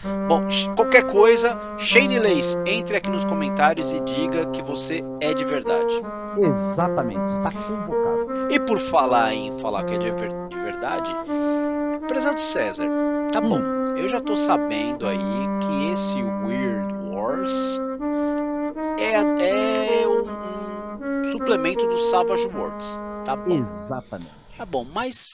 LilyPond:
\new Staff \with { instrumentName = "bassoon" } { \time 4/4 \tempo 4 = 80 g4 c'8 ais8 gis8 g8 f4 | g4 c2 c'8 ais8 | gis8 g8 f8 g8 gis8 ais8 c'4 | c4 f4 f'8 e'8 d'4 |
dis'4 d'4 c'4 d'4 | g2. c'4 | d'4 dis'8 d'8 c'8 ais8 gis4 | cis'8 c'8 ais4 gis2 | }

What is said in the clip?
Bom, qualquer coisa, Shane Lace, entre aqui nos comentários e diga que você é de verdade. Exatamente, está convocada. E por falar em falar que é de, ver, de verdade, prezado César, tá hum. bom, eu já tô sabendo aí que esse Weird Wars é, é um, um suplemento do Savage Worlds. Tá bom. Exatamente. Tá bom, mas